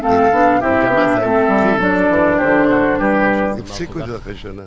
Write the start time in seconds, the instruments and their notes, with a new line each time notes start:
0.00 bassoon A3, clarinet C4, oboe A4, flute F5
0.31 bassoon B3, clarinet D4
0.60 bassoon C4, clarinet E4, oboe G4, flute E5
0.86 bassoon B3, clarinet D4
1.19 bassoon A3, clarinet C4, oboe A4
1.47 bassoon G3
1.78 bassoon F#3, clarinet D4, flute D5
2.09 bassoon E3
2.37 bassoon D3, oboe G4, flute C5
2.69 oboe F#4
2.98 bassoon G3, oboe G4, flute B4